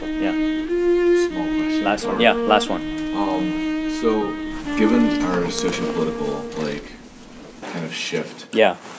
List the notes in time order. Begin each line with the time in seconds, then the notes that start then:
0.00 D#4
0.68 F4
1.30 D#4
2.01 A#3
2.66 D#4
4.64 D4
5.30 A#3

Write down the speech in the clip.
well. Yeah. Small question. Last one. or- Yeah, last one. Um, so, given our socio-political, like, kind of shift, Yeah.